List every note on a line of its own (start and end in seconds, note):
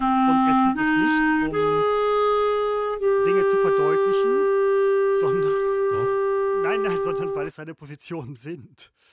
0.00 0.75 C4
0.75 1.50 D#4
1.50 2.99 G#4
2.99 7.49 G4